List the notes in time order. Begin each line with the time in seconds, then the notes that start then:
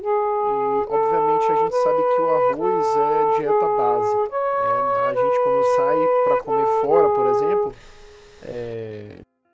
0.00 G#4
0.86 A4
1.69 B4
2.57 A4
3.42 G#4
4.29 C#5
5.13 B4
6.44 A4
6.86 G#4